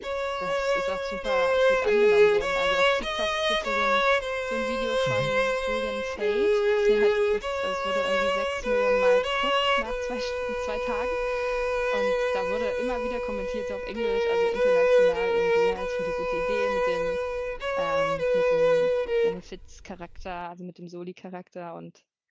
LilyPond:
\new Staff \with { instrumentName = "violin" } { \time 4/4 \tempo 4 = 99 cis''2 c''4 gis'4 | cis''4 dis''4 cis''4 c''4~ | c''2~ c''16 gis'4.~ gis'16~ | gis'16 cis''2 b'4 cis''8.~ |
cis''16 b'2.~ b'8.~ | b'2. ais'4 | b'4 ais'4 b'2~ | b'4 cis''4 b'4. ais'8 | }